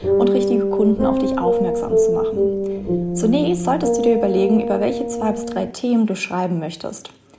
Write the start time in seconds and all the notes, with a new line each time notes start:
0.02 G3
0.98 C4
1.42 A#3
1.89 A3
2.35 G3
2.87 F3
3.81 A#3